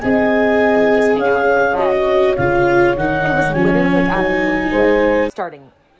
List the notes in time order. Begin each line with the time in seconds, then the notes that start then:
0.00 C4 G#4 D#5 G#5
1.16 C#4 C#5 F5
1.76 F#4 D#5
2.36 C#3 F4 F5
2.96 D#3 D#4 F#5
3.53 F3 C#4 G#5
4.12 F#3 D#4
4.71 G#3 C5